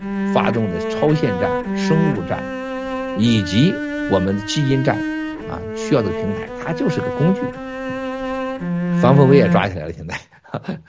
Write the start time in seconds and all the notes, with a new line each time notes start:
0.00 G3
0.56 A3
1.11 B3
1.64 G3
2.16 C4
3.24 D4
4.28 D#4
5.40 A3
6.47 B3
7.54 C4
8.60 F3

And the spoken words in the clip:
发动的超限战、生物战，以及我们的基因战啊需要的平台，它就是个工具。房峰辉也抓起来了，现在